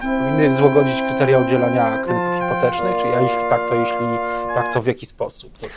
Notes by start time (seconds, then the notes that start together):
0.00 C4 E4 C5 G5
2.05 F3 F4 A5
2.40 G5
2.72 A#3 D5 F5
4.47 G#5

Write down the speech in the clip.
powinny złagodzić kryteria udzielania kredytów hipotecznych, czy ja jeśli tak, to jeśli tak, to w jaki sposób?